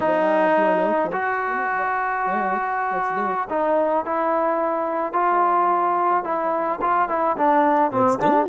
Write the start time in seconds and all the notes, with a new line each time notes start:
0.00 D#4
1.12 F#4
3.49 D#4
4.05 E4
5.13 F4
6.23 E4
6.81 F4
7.08 E4
7.37 D4
7.91 C4
8.19 D4